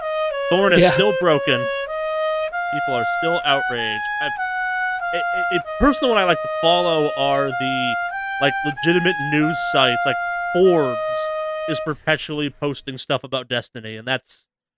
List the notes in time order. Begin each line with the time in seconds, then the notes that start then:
0.00 D#5
0.31 C#5
0.61 C5
1.26 C#5
1.87 D#5
2.51 F5
3.42 F#5
3.75 G#5
4.37 F#5
5.00 F5
5.64 D#5
7.49 F5
8.10 G5
8.75 G#5
9.40 F5
10.62 D#5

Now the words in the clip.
Thorn is Yeah. still broken. People are still outraged. I a, a, a personal one I like to follow are the like legitimate news sites like Forbes is perpetually posting stuff about Destiny, and that's